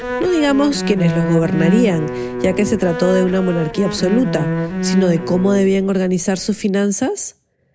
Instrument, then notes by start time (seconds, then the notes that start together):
cello
0.00 B3
0.24 A#3
0.48 G#3
0.73 F#3
0.96 E3
1.42 F#3
1.87 B2
2.80 B3
3.30 A#3
3.74 G#3
3.99 F#3
4.22 E3
4.69 F#3
5.18 B2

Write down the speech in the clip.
no digamos quienes los gobernarían, ya que se trató de una monarquía absoluta, sino de cómo debían organizar sus finanzas?